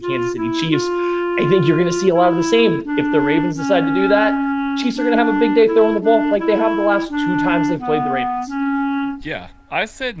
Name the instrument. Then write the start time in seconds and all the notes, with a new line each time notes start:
clarinet
0.00 F4
0.35 E4
0.70 F4
2.11 E4
2.84 D4
3.54 C#4
4.94 D4
5.65 E4
6.01 D4
6.37 E4
7.09 D4
7.78 B3
8.46 C#4